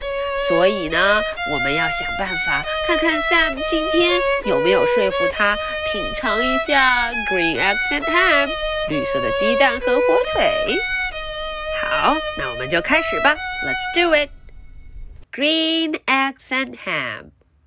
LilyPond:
\new Staff \with { instrumentName = "violin" } { \time 4/4 \tempo 4 = 135 cis''2 dis''4 f''4~ | f''4 fis''4 dis''4 e''4 | dis''4~ dis''16 cis''8. b'4. cis''8 | dis''2 e''4 fis''4 |
gis''4 fis''4 e''4 dis''4 | cis''2 b'4 dis''4 | fis''4 dis''2.~ | dis''4 e''4 fis''2 | }